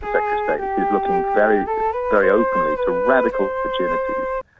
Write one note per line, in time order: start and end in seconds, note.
0.02 0.57 G#4
0.57 1.66 G4
1.66 1.92 A4
1.92 2.19 B4
2.21 2.76 C5
2.76 3.31 B4
3.32 4.41 C5